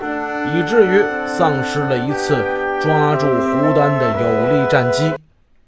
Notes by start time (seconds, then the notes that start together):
0.00 D4 A4 F#5
1.05 C4
2.07 B3 G4 G5
3.09 C4 E5
3.62 A4
4.15 G#3 B3 B4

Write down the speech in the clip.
以至于丧失了一次抓住胡丹的有力战机。